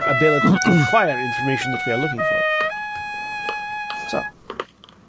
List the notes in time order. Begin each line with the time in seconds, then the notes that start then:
0.00 E5
0.54 F#5
1.07 G#5
1.61 F#5
2.17 D#5
2.69 G#5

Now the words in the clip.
ability to acquire information that we are looking for. So